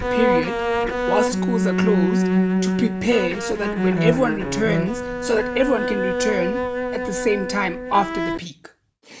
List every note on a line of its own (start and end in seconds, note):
0.00 0.43 B3
0.43 0.87 A#3
0.90 1.31 B3
1.31 3.08 F#3
3.08 3.30 B3
3.33 3.55 A#3
3.55 3.77 G#3
3.77 3.95 F#3
3.95 4.17 E3
4.18 4.40 D#3
4.43 4.65 C#3
4.65 4.86 E3
4.86 7.94 B3
7.94 8.38 E4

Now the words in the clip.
period while schools are closed to prepare so that when everyone returns, so that everyone can return at the same time after the peak.